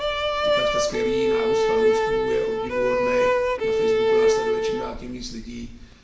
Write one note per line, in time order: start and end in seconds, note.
0.00 0.89 D5
0.92 2.69 A4
2.69 3.58 B4
3.59 4.92 A4